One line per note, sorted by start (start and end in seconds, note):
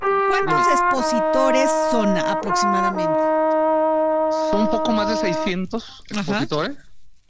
0.01 0.47 G4
0.47 0.97 F4
0.97 2.45 D#4
2.48 2.94 F4
2.94 5.51 D#4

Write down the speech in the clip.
¿Cuántos expositores son aproximadamente? Son un poco más de 600 expositores.